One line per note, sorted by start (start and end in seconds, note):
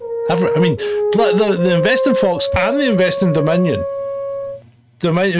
0.00 0.77 A#4
0.77 1.54 G#4
1.54 2.31 C5
2.32 4.62 C#5